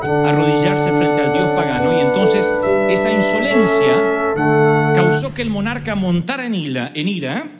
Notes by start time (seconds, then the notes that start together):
0.00 D3 D4 A4 F#5
0.87 D4
1.30 C#4
1.76 B3 B4
2.19 A3
2.62 G3 E5
3.47 A3 C#4 A4
4.35 D3 A3 F#5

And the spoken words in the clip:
arrodillarse frente al dios pagano y entonces esa insolencia causó que el monarca montara en ira, en